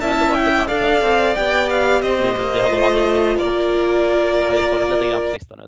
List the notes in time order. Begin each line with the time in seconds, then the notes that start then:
0.00 C#4 E4 E5 A5
0.33 G5
0.67 D4 A4 D5 F5
1.01 C4
1.35 B3 G4 G5
1.69 F5
2.01 C4 C5 D#5
2.36 A#3
2.68 A3 F4
3.36 A#3 A#4 D5